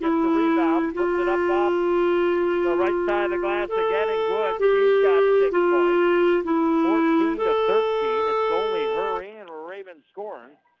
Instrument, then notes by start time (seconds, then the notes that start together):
clarinet
0.00 E4
0.93 F4
3.68 A4
4.59 G4
5.51 F4
6.44 E4
7.36 A4